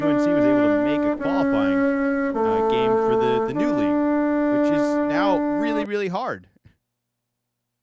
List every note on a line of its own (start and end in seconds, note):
0.00 1.17 D4
1.18 2.33 C#4
2.33 3.51 A3
3.53 5.86 D4